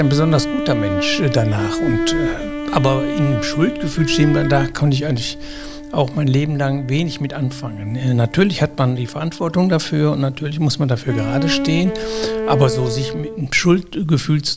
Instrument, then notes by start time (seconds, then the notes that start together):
viola
0.00 D4
1.57 E4
2.36 D4
3.95 E4
4.72 D4
11.08 C#4
11.83 A3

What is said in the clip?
ein besonders guter Mensch äh, danach. Und, äh, aber in dem Schuldgefühl stehen dann da, konnte ich eigentlich auch mein Leben lang wenig mit anfangen. Äh, natürlich hat man die Verantwortung dafür und natürlich muss man dafür gerade stehen, aber so sich mit einem Schuldgefühl zu